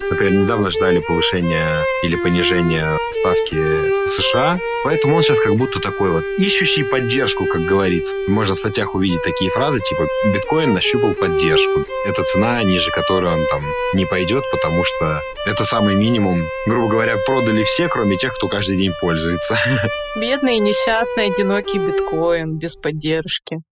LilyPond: \new Staff \with { instrumentName = "violin" } { \time 4/4 \tempo 4 = 86 g'4 a'8 ais'8 c''4 f'4 | ais'8 a'8 g'4 c''8 ais'8 a'4 | g'1~ | g'4 b'4 c''4 ais'8 gis'8 |
g'4 c''4 d''4 c''8 b'8 | c''2 d''4 c''4~ | c''2. d''4~ | d''4. c''8 b'4 g'4 | }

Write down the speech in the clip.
Например, недавно ждали повышения или понижения ставки США, Поэтому он сейчас как будто такой вот ищущий поддержку, как говорится. Можно в статьях увидеть такие фразы, типа «биткоин нащупал поддержку». Это цена, ниже которой он там не пойдет, потому что это самый минимум. Грубо говоря, продали все, кроме тех, кто каждый день пользуется. Бедный, несчастный, одинокий биткоин без поддержки.